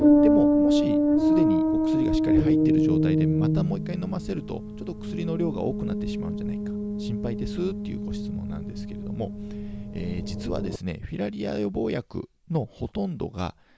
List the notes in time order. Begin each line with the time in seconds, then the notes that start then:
0.00 D4
1.16 D#4
2.37 D#3
3.56 G#3